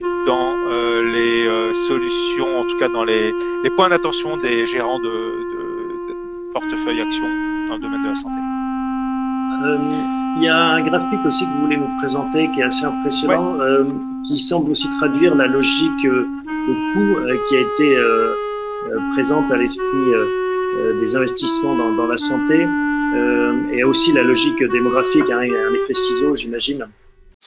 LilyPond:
\new Staff \with { instrumentName = "clarinet" } { \time 4/4 \tempo 4 = 73 f'1~ | f'1 | dis'4. cis'8 c'2~ | c'1~ |
c'2 cis'2 | dis'4 gis'2 cis'4 | fis'2 e'4 d'4~ | d'4 e'4 fis'4 g'8 fis'8 | }